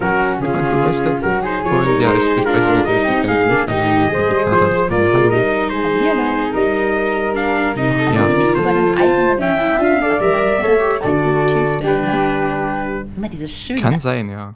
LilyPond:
<<
  \new Staff \with { instrumentName = "trumpet" } { \time 4/4 \tempo 4 = 147 ais'4 gis'2 ais'8 c''8 | cis''4 c''4 ais'4 dis''4 | f''4 dis''2 c''4 | d''4 dis''4 c''2 |
dis''2 f''4 dis''4 | d''4 c''4 a''4 g''4 | f''4 e''2 d''4~ | d''4 b'2. | }
  \new Staff \with { instrumentName = "flute" } { \time 4/4 fis'4 f'2 fis'8 gis'8~ | gis'8 ais'4 gis'16 g'16 f'4 ais'8 g'8 | gis'4 g'4 c''2 | ais'2 gis'2 |
ais'2.~ ais'8 a'8 | ais'4 a'4 c''4 e''4~ | e''8 d''4. cis''4 a'4~ | a'4 g'2. | }
  \new Staff \with { instrumentName = "viola" } { \time 4/4 cis'2.~ cis'8 dis'8 | f'8 dis'4. d'4 dis'4~ | dis'8 d'8 dis'4 gis'2 | f'4 dis'2.~ |
dis'2 d'4 dis'4 | f'2. cis'8 e'8 | f'8 a'8 ais'4 a'8 g'8 fis'4~ | fis'4 d'2. | }
  \new Staff \with { instrumentName = "tuba" } { \time 4/4 fis4 cis2 fis4 | f8 g8 gis4. ais16 gis16 g8 c'8 | gis8 ais8 dis4 gis8 g8 f4 | ais8 gis8 g4 gis2 |
g2. c4 | d8 dis8 f4 f'4 cis'4 | d'4 g4 a4 d4~ | d4 g2. | }
>>